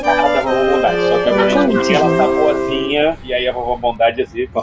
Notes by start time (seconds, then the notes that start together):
0.00 B3 D4 D5 G5
0.25 F5
0.42 C4 G4 C5 D#5
0.85 F3 G#4 D5
1.29 G3 G4 B4
1.50 F4
1.68 C3 E4 G4 C5